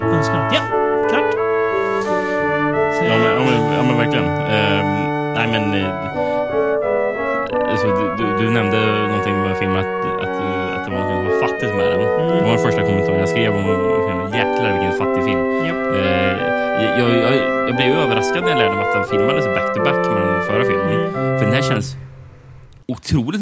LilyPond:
<<
  \new Staff \with { instrumentName = "trumpet" } { \time 4/4 \tempo 4 = 88 a'4. b'8 cis''4 d''4 | e''4 fis''2.~ | fis''2 e''4 d''8 cis''8~ | cis''2. fis''4 |
dis''2 e''2~ | e''4 g''4 e''4. f''8 | g''4 e''4 g''4 f''4 | e''4 d''2 e''4 | }
  \new Staff \with { instrumentName = "horn" } { \time 4/4 e'4 fis'8 gis'8 a'2~ | a'1~ | a'4 d''4. cis''8 b'4 | ais'1 |
fis'4 b'8 a'8 gis'2 | a'4 g'2 c''4 | d''4 c''4 g'4 a'8 b'8 | c''2 b'4 c''4 | }
  \new Staff \with { instrumentName = "trombone" } { \time 4/4 cis'4 d'4 e'4 d'4~ | d'8 cis'8 d'2.~ | d'8 e'8 d'8 cis'8 b8 cis'8 d'8 e'8 | fis'2. cis'4 |
d'8 cis'8 b2. | c'4 d'4 c'4 g'4~ | g'2 d'8 e'8 f'4 | g'4 a'4 g'2 | }
  \new Staff \with { instrumentName = "tuba" } { \time 4/4 a,4 a4. g8 fis8 d8 | a4 d2. | d'8 cis'8 b8 a8 gis8 ais8 b4 | fis1 |
b8 a8 gis8 fis8 e2 | a4 b4 c'2 | b4 c'4 b4 a4 | g4 f4 g4 c4 | }
>>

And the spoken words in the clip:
önskar något. Ja, klart. Så, Ja, men, ja, men, ja, men verkligen. Ehm, nej, men... eh, alltså, du, du, nämnde någonting med filmen, att, att, du, att det var något som var fattigt med den. Mm. Det var den första kommentaren jag skrev om filmen. Jäklar vilken fattig film. Japp. Eh, jag, jag, jag blev överraskad när jag lärde mig att den filmades back-to-back med den förra filmen. Mm. För den här känns otroligt